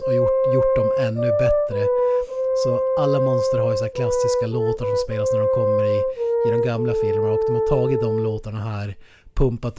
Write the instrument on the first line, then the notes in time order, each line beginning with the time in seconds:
horn
0.00 C5
1.15 D5
1.70 B4
2.27 C5
3.93 B4
4.50 A4
4.79 B4
5.08 C5
6.16 A#4
6.75 A4